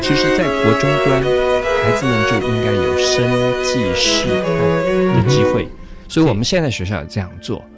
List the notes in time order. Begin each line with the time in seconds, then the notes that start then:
0.00 D#4 F#4 C5 F#5
0.40 C#4 G#4 C#5 E5
0.80 A#3 F#4
1.22 B3 B4 D#5
1.62 A#3 G#4 E5
1.82 G#3
2.00 A#3 F#4 C#5 F#5
2.40 B3 B4 D#5
3.84 A#3
4.03 G#3 E4 E5
4.24 F#3 F#4 D#5
4.42 E3 G#4 C#5
4.83 F#3 F#4
5.05 A#4
5.13 E4
5.25 B2 D#4 F#4 B4